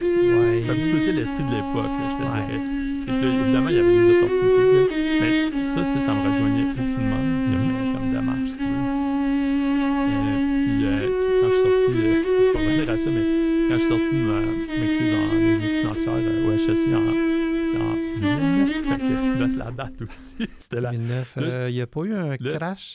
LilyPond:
\new Staff \with { instrumentName = "viola" } { \time 4/4 \tempo 4 = 98 f'4 dis'4 cis'2~ | cis'4 c'4 f'4 fis'4 | dis'4 cis'2 c'4~ | c'2 cis'2~ |
cis'2 fis'4. e'8 | fis'8 dis'8 e'2. | dis'4 e'8 dis'8 e'2~ | e'4.~ e'16 d'16 cis'8 dis'16 cis'16 c'4 | }